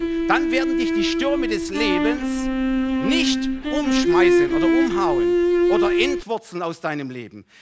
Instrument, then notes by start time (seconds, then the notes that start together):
viola
0.00 E4
1.73 D4
2.19 C4
3.64 D4
3.84 C4
4.04 F4
4.50 E4
4.89 F4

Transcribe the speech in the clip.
Dann werden dich die Stürme des Lebens nicht umschmeißen oder umhauen oder entwurzeln aus deinem Leben.